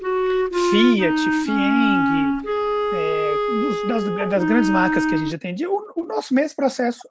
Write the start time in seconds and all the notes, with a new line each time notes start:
0.00 F#4
0.50 F4
0.96 D#4
1.44 C#4
2.43 G#4
4.36 D#4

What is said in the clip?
Fiat, Fieng, é, dos, das, das, grandes marcas que a gente atendia, o, o, nosso mesmo processo,